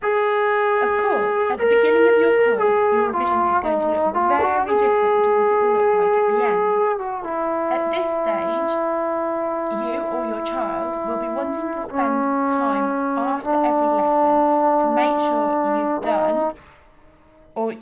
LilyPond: \new Staff \with { instrumentName = "trombone" } { \time 4/4 \tempo 4 = 116 gis'2. ais'4~ | ais'4 gis'4 f'4 dis'4 | f'8 fis'8 gis'2.~ | gis'4. fis'8 e'2~ |
e'1~ | e'2. cis'4~ | cis'2 d'2~ | d'2. dis'4 | }